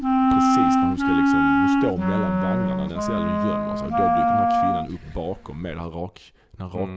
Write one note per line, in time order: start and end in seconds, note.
0.00 0.95 C4
0.95 1.92 C#4
1.93 2.90 F#3
2.93 3.89 G#3
3.89 4.86 A#3